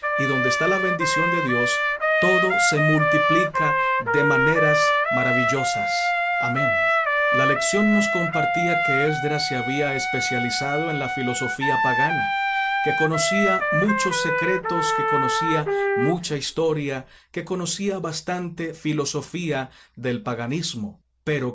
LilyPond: \new Staff \with { instrumentName = "trumpet" } { \time 4/4 \tempo 4 = 119 d''2 c''4 d''4 | dis''4 f''8 dis''8 d''4 c''4 | ais'4 d''4 e''4 f''4~ | f''4 e''4 d''4 e''4~ |
e''8 f''4. fis''2~ | fis''2. a''4 | g''2 e''4 d''8 c''8 | b'4 a'2 g'4 | }